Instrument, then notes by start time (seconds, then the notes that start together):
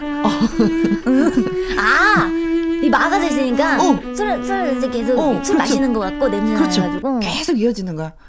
viola
0.00 D4
0.51 E4
1.03 F#4
1.98 E4
2.96 D4
3.49 C#4
4.03 B3
4.99 C#4
6.01 D4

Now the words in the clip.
어. 음. 아! 이 막아져 있으니까 어. 술을 술을 이제 계속 어, 술 그렇죠. 마시는 것 같고 냄새 그렇죠. 나가지고 계속 이어지는 거야.